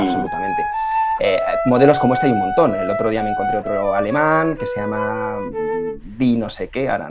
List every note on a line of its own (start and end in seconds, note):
0.00 0.24 F#5
0.26 0.72 G#5
0.72 1.20 A5
1.23 1.70 E5
1.70 2.64 F#5
2.64 3.12 E5
3.14 3.62 F#5
3.63 3.83 E5
3.83 4.07 D5
4.08 4.56 C#5
4.56 5.52 B4
5.52 6.00 A4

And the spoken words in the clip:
absolutamente. Eh, modelos como este hay un montón. El otro día me encontré otro alemán que se llama B no sé qué, ahora